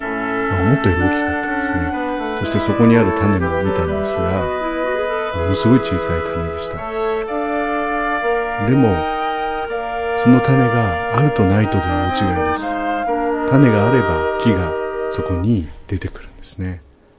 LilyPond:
<<
  \new Staff \with { instrumentName = "flute" } { \time 4/4 \tempo 4 = 124 e''2 fis''2~ | fis''4 e''8 d''8 cis''4 b'4 | e''4 dis''2 e''4~ | e''2. f''4~ |
f''2 g''2 | f''1 | g''2 f''4. dis''8~ | dis''1 | }
  \new Staff \with { instrumentName = "oboe" } { \time 4/4 a'1 | b'2 a'4 g'8 a'8 | b'1~ | b'2 cis''4 d''4~ |
d''2 dis''2 | d''1 | dis''4. d''8 c''4 ais'4~ | ais'1 | }
  \new Staff \with { instrumentName = "clarinet" } { \time 4/4 cis'2 d'2~ | d'4 e'2 g'4~ | g'4 fis'8 e'8 fis'16 gis'16 a'8 gis'4~ | gis'2 a'2~ |
a'4 ais'2.~ | ais'1~ | ais'4 dis'2 d'4 | g'1 | }
  \new Staff \with { instrumentName = "bassoon" } { \time 4/4 a,4 a4 d'4 cis'4 | b8 a8 gis4 a4 e8 fis8 | g8 a8 b2 e4~ | e2 a4 d'4~ |
d'4 ais4 dis'2 | ais1 | dis'8 d'8 c'8 ais8 gis4 ais4 | dis1 | }
>>